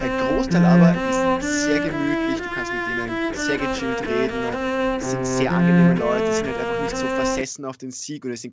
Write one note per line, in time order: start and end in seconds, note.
0.00 0.47 C4
0.49 0.94 F3
0.94 1.40 C4
1.40 1.88 D4
1.91 2.38 E4
2.38 3.08 F4
3.08 3.32 E4
3.36 3.58 D4
3.58 3.79 C4
3.79 4.02 A#3
4.05 4.29 A3
4.29 4.52 A#3
4.52 5.00 C4
5.02 5.48 C3
5.48 5.96 F3
5.97 6.44 A3
6.44 6.91 A#3
6.91 7.39 C4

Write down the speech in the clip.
Der Großteil aber ist sehr gemütlich, du kannst mit denen sehr gechillt reden, sind sehr angenehme Leute, sind halt einfach nicht so versessen auf den Sieg und deswegen